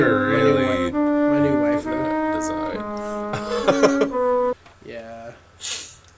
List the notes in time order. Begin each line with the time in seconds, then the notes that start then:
0.00 C4
0.91 D4
1.83 D#4
2.73 G#3
3.62 C#4
4.10 B3